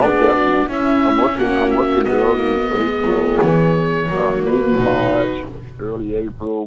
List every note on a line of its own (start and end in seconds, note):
0.00 0.68 B3
0.00 0.68 D4
0.00 0.34 G#4
0.00 0.68 D5
0.34 0.66 F#4
0.66 1.36 C#4
0.66 2.04 C#4
0.66 1.34 E4
0.66 1.38 E5
1.36 2.05 A#3
1.36 2.72 F#4
1.36 1.70 F#5
1.70 2.04 E5
2.04 4.09 B3
2.04 2.37 B3
2.04 3.40 D#5
2.37 2.71 A#3
2.73 3.05 G#3
2.73 4.09 G#4
3.05 3.39 F#3
3.40 4.08 E3
3.40 4.42 C#5
4.08 4.76 F#3
4.08 4.78 A#3
4.08 5.46 F#4
4.45 5.47 B4
4.76 5.44 B2
4.76 5.46 D#4